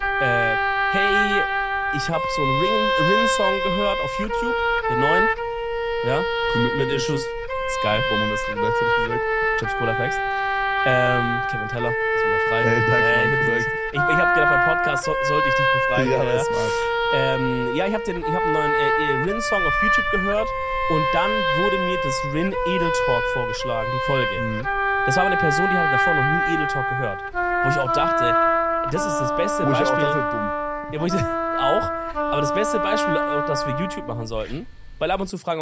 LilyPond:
\new Staff \with { instrumentName = "oboe" } { \time 4/4 \tempo 4 = 56 g'2 c''2 | ais'8 a'8 ais'2 c''4 | ais'8 a'8 g'2 a'4~ | a'4 f'4 c''4 ais'4~ |
ais'4 a'4 d''4 c''4~ | c''4 b'4 c''4 g'4~ | g'4. f'8 e'4 d'4~ | d'4 e'4 d'2 | }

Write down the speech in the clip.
äh, hey, ich habe so einen Rin- Rin-Song gehört auf YouTube, den neuen. Ja, Commitment mit Issues. Ist geil. Warum haben wir es gleichzeitig gesagt? Chips Cola Facts. Ähm, Kevin Teller, bist wieder frei. Ey, danke, äh, ich hab korrekt. dich- ich, ich habe gedacht, beim Podcast so, sollte ich dich befreien. ja, ja. smart. Ähm, ja, ich habe den, ich habe einen neuen äh, Rin-Song auf YouTube gehört und dann wurde mir das Rin Edel Talk vorgeschlagen, die Folge. Mhm. Das war aber eine Person, die hatte davor noch nie Edel Talk gehört, wo ich auch dachte, das ist das beste Wo ich auch Beispiel. dachte, dumm. ja, wo ich auch, aber das beste Beispiel, auch, dass wir YouTube machen sollten, Weil ab und zu fragen